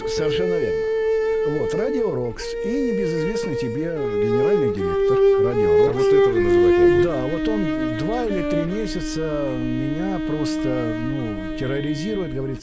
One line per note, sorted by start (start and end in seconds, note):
0.00 2.34 A4
2.39 3.95 A#4
3.95 4.74 G#4
4.78 5.52 G4
5.52 5.91 G#4
5.94 6.33 G4
6.33 7.08 F4
7.08 8.27 D#4
8.28 8.67 D4
8.68 12.60 D#4